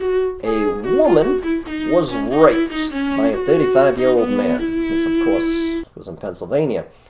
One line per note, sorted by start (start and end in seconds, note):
0.00 0.40 F#4
0.44 0.84 G#4
0.84 1.04 F#4
1.05 1.21 F4
1.21 1.42 F#4
1.43 1.64 E4
1.66 2.08 D#4
2.08 2.29 C#4
2.32 2.51 D#4
2.51 2.70 E4
2.70 2.90 D#4
2.90 3.32 C#4
3.33 3.95 F#4
3.98 4.17 D#4
4.17 4.59 B3
4.59 5.84 E4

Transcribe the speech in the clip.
a woman was raped by a 35 year old man. This, of course, was in Pennsylvania.